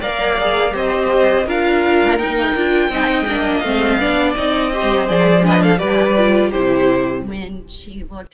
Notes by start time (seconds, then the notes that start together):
0.00 A#3 A#4 D5 F5
0.40 G#4
0.72 C4 G4 C5 D#5
1.46 D4 F4 A#4 F5
2.17 D#4 G5
2.55 D4 F4
2.88 C4 D#4 D#5
3.27 A#3 D4
3.59 A3 C4 F5
3.98 B3 D4 D5
4.35 C4 D#4 D#5
4.73 G4 C5
5.06 F3 G#4 D5
5.42 D4 B4 D#5
5.62 A4 F5
5.77 G3 G4 B4 D5
6.17 F4
6.49 C3 E4 G4 C5